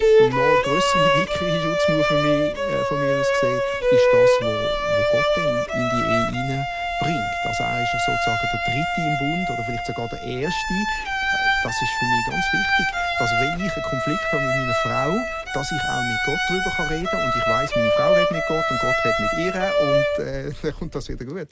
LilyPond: \new Staff \with { instrumentName = "violin" } { \time 4/4 \tempo 4 = 95 a'8 b'8 cis''4 d''2 | cis''2 b'4 d''4~ | d''4 e''4 f''2~ | f''1~ |
f''8 a''4 g''4 a''4 g''8~ | g''8 f''4 e''2~ e''8~ | e''8 fis''2~ fis''8 e''4 | d''4 e''2 d''4 | }